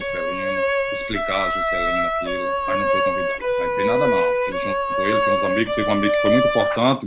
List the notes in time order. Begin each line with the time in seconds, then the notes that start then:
0.00 C#5
1.14 E5
2.25 C#5
3.41 B4
4.51 C#5
5.66 D5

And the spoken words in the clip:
o Celino explicar a Juscelino aquilo, mas não foi convidado. Aí tem nada não. Ele juntou ele, tem uns amigos, teve um amigo que foi muito importante